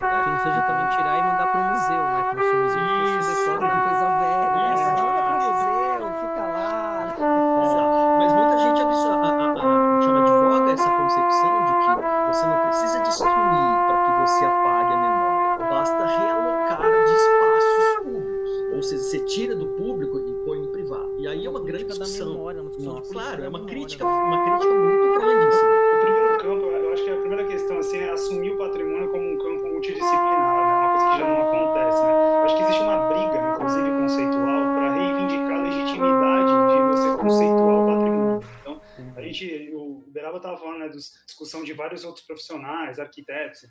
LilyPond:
\new Staff \with { instrumentName = "trombone" } { \time 4/4 \tempo 4 = 50 fis'2 g'4 fis'4~ | fis'4 e'4 d'2 | c'4 f'4 e'4 f'4~ | f'4 e'4 a'4 g'4~ |
g'1 | f'8 g'8 a'4 g'2~ | g'4 f'4 dis'2 | cis'2 c'4 gis4 | }